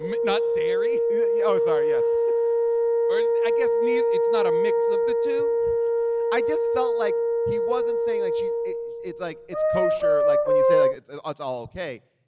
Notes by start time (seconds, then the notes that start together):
0.00 A#4
9.52 D#5
10.00 D5
10.46 C5